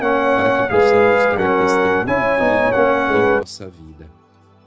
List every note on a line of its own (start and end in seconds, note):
0.00 0.68 A#3
0.00 0.69 C#4
0.00 0.70 C#5
0.00 0.69 F#5
0.69 1.36 G#3
0.69 1.38 G#4
0.69 1.37 B4
0.69 1.37 F5
1.36 2.04 F#3
1.36 2.06 C#4
1.36 2.05 A#4
1.36 2.06 F#5
2.06 2.40 C#4
2.06 2.38 E4
2.06 3.10 C#5
2.06 2.72 G#5
2.38 2.74 B3
2.38 2.73 D#4
2.72 3.08 A#3
2.72 3.42 C#4
2.72 3.40 F#5
3.08 3.42 G#3
3.08 3.43 B4